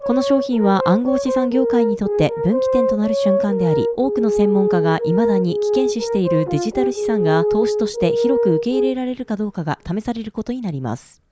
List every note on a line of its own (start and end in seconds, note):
0.00 0.50 C#5
0.52 0.76 A#4
0.76 1.00 C5
1.04 1.25 C#5
1.25 1.50 C5
1.51 2.00 A#4
2.02 2.27 G#4
2.27 2.50 A#4
2.50 3.00 C5
3.01 3.48 C#5
3.48 3.98 A#4
4.00 4.98 G#4
4.98 5.47 A#4
5.47 5.96 G#4
5.98 6.23 A#4
6.23 6.46 C5
6.46 6.71 F4
6.74 6.93 G4
6.93 7.92 G#4
7.93 8.68 A#4
8.70 8.95 G#4